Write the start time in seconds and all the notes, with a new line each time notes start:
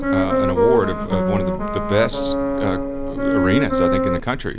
0.00 C#4
0.28 C4
0.54 A#3
0.80 G#3
1.09 F#3
1.57 G#3
2.11 C#3
3.15 C#4
3.68 C4